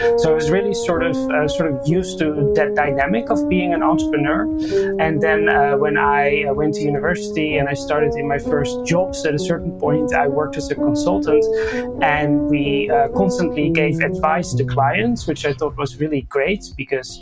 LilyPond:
\new Staff \with { instrumentName = "tuba" } { \time 4/4 \tempo 4 = 128 ais2 c'4 cis'4 | fis4 gis4 cis'4 d'4 | dis'2 g4 gis4~ | gis1 |
cis'4 ais4 b4 cis'4 | fis4 b4 cis'4 d'4 | a4 b8 cis'8 d'4 gis8 ais8 | b4 e4 fis4 b,4 | }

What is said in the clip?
So I was really sort of uh, sort of used to that dynamic of being an entrepreneur. And then uh, when I uh, went to university and I started in my first jobs, at a certain point, I worked as a consultant and we uh, constantly gave advice to clients, which I thought was really great because